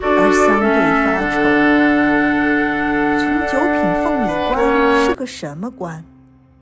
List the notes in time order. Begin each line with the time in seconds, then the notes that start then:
0.00 D4 F#4 A4 D5
0.59 A3 C#4 E5
1.17 D3 D4 F#5
3.38 D4
4.27 B4
4.55 A#3 C#4 C#5